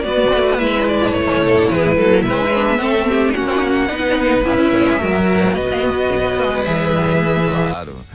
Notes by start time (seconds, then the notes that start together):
0.00 B3 F#4 B4 D5
0.32 A3
0.58 G#3 E4 E5
0.87 D5
1.11 A3 C#5
1.44 A4
1.70 E3 G#4 B4
1.97 F#3 A4
2.21 G#3 B4 E5
2.55 D4
2.78 A3 C4 A4
3.08 G4
3.33 A#3 C#4 F#4 F#5
3.89 B3 D#4 B4
4.44 C#4 E4 E5
4.99 F#3 F#4 A#4
5.54 B3 B4 D#5
6.64 E3 G#4 E5